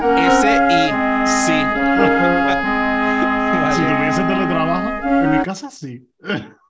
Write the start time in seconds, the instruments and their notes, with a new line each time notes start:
0.00 bassoon A#3, clarinet C#4, oboe A#4, flute F#5
0.24 bassoon C4
0.44 bassoon C#4, oboe G#4, flute F5
0.87 bassoon G#3, clarinet C4, flute D#5
1.73 bassoon C#3, clarinet C#4, flute F5
1.96 bassoon D#3
2.18 bassoon F3
2.42 bassoon C#3
2.60 bassoon G#3, clarinet C4, flute D#5
5.01 clarinet C#4, bassoon C#4, flute F5
5.21 clarinet D#4, flute F#5